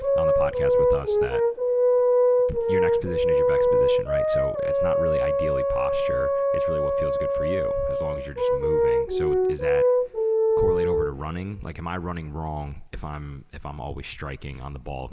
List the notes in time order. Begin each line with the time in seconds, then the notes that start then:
0.00 C#5
0.51 B4
1.03 G#4
1.29 A#4
1.57 B4
2.53 A#4
3.05 B4
4.05 D#5
4.54 C#5
8.35 B4
8.60 A#4
9.07 F#4
9.58 B4
10.13 A4